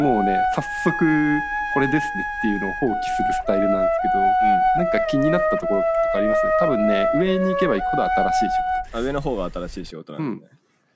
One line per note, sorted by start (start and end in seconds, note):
0.00 0.55 F#5
0.55 2.87 G#5
2.87 3.41 F#5
3.44 3.98 E5
3.98 4.78 F#5
4.78 5.05 E5
5.05 5.60 D#5
5.61 6.15 E5
6.15 6.69 D#5
6.69 7.23 E5
7.24 7.77 C#5
7.77 8.86 F#5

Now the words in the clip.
もうね早速これですねっていうのを放棄するスタイルなんですけどうん。なんか気になったところとかあります？多分ね上に行けば行くほど新しい仕事です。あ上の方が新しい仕事なんでね、